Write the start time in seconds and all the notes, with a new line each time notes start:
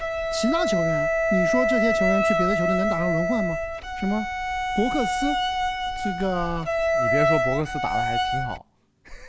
0.00 E5
3.82 F#5
6.65 E5
7.64 F#5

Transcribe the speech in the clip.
其他球员，你说这些球员去别的球队能打上轮换吗？什么伯克斯，这个你别说伯克斯打的还挺好，